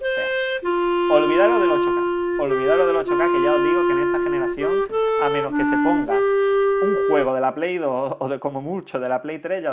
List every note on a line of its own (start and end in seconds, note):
0.00 0.61 C5
0.62 2.44 F4
2.45 3.04 G4
3.04 4.56 F4
4.57 4.87 G4
4.89 5.48 A4
5.48 6.07 D4
6.07 7.28 G4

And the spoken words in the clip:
O sea, olvidaros del 8K, olvidaros del 8K, que ya os digo que en esta generación, a menos que se ponga un juego de la Play 2 o de como mucho de la Play 3, ya